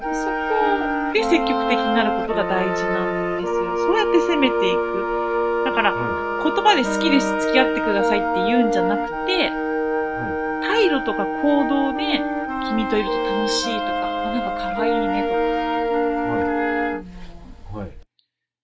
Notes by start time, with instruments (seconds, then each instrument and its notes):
0.00 clarinet D#4, bassoon D#4, oboe A#4, flute G5
0.59 clarinet D4
1.14 bassoon A3, clarinet C4, oboe C5, flute F5
2.27 bassoon F3, clarinet F4, oboe A4, flute D#5
3.41 bassoon A#3, oboe A#4, flute D5
5.69 bassoon G#3
6.81 bassoon G3, clarinet D#4, flute D#5
7.38 bassoon D#3
7.95 bassoon A#3, flute F5
8.55 clarinet D4
9.07 bassoon D#3, clarinet D#4, flute G5
11.34 bassoon D#4
11.93 bassoon D4
12.46 bassoon C4, oboe C5
13.04 bassoon A#3
13.61 bassoon G#3, flute F5
14.74 bassoon A#3, clarinet D4, oboe A#4
15.29 clarinet D#4
15.89 clarinet D4
16.46 oboe G#4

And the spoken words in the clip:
そこで積極的になることが大事なんですよ。そうやって攻めていく。だから、はい。言葉で好きです、付き合ってくださいって言うんじゃなくて、はい。態度とか行動で、君といると楽しいとか、あ、なんか可愛いねとか、はい。あの、はい。